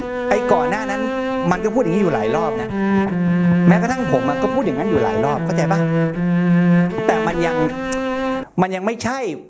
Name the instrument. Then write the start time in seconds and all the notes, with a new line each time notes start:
cello
0.00 B3
0.74 C4
1.54 A3
2.69 G3
3.10 F3
3.85 C4
4.62 A3
5.37 E3
6.15 F3
6.90 A3
7.33 B3
7.69 C4